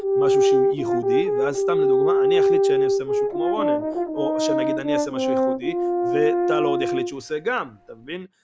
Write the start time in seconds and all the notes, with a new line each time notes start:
0.00 G4
0.77 F4
1.02 G4
1.24 G#4
1.53 G4
3.04 G#4
3.33 F4
3.56 D4
3.80 D#4
3.95 F4
4.06 D#4
4.83 D4
5.09 C4
5.61 F4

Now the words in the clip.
משהו שהוא ייחודי, ואז סתם לדוגמה, אני אחליט שאני עושה משהו כמו רונן, או שנגיד אני אעשה משהו ייחודי, וטלורד יחליט שהוא עושה גם, אתה מבין?